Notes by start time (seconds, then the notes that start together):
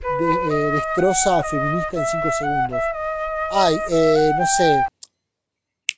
0.02 B4
0.49 D#5
0.98 F#5
1.41 D#5
1.94 E5
2.43 F#5
2.71 E5
2.92 D#5
3.91 E5
4.15 F#5
4.39 G5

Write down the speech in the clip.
de, eh, destroza a feminista en 5 segundos. Ay, eh, no sé.